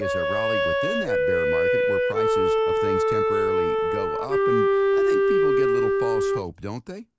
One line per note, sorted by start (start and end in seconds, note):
0.00 1.07 C#5
1.07 2.13 B4
2.13 4.28 A4
4.29 6.42 G4